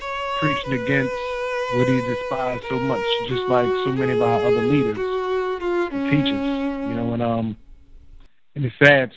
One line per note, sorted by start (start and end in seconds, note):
0.00 0.63 C#5
0.63 2.61 B4
2.62 3.28 A#4
3.30 3.96 F#4
3.96 4.95 G#4
4.96 5.60 F#4
5.60 5.90 F4
5.90 7.22 C#4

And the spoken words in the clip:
preaching against what he despised so much, just like so many of our other leaders and teachers you know, and um, and it's sad.